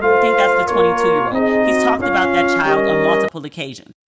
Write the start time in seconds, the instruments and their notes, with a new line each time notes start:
0.00 tuba A3, trombone F4, horn C5, trumpet F5
0.65 tuba A#3, horn A#4, trumpet C#5
1.31 tuba C4, trombone D#4, horn G#4, trumpet D#5
1.64 horn F#4
1.98 tuba C#4, trombone C#4, horn F4, trumpet F5
2.64 tuba G3, horn A#4, trumpet D#5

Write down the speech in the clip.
I think that's the 22 year old. He's talked about that child on multiple occasions.